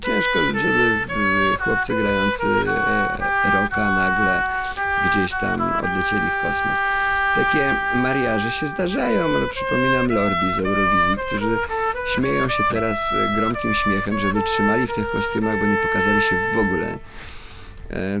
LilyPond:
\new Staff \with { instrumentName = "oboe" } { \time 4/4 \tempo 4 = 113 b'4 a'4 cis''4 fis'8 b'8~ | b'8 ais'8 fis'4 g'4 fis'4~ | fis'4 g'4 fis'8 e'8 g'4~ | g'1~ |
g'4 b'4 c''4 e''4 | d''4 c''8 ais'8 a'8 b'8 cis''8 d''8 | e''4. d''4 cis''8 a'4 | ais'4 a'2. | }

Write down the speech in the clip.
Ciężko, żeby chłopcy grający e, rocka nagle gdzieś tam odlecieli w kosmos. Takie mariaże się zdarzają. No, przypominam Lordi z Eurowizji, którzy śmieją się teraz e, gromkim śmiechem, że wytrzymali w tych kostiumach, bo nie pokazali się w ogóle e,